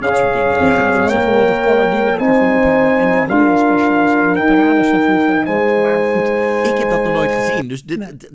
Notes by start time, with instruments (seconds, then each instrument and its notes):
0.00 tuba C#4, trombone G#4, horn C#5, trumpet F5
0.59 tuba C4
1.09 tuba A#3, trombone A#4, trumpet G5
2.18 tuba C4, trombone D#4, horn C5, trumpet G#5
3.28 tuba D4, trombone F4, horn A#4, trumpet F5
4.35 trombone D#4, tuba D#4, trumpet G5
5.45 tuba G#3, horn C5, trumpet G#5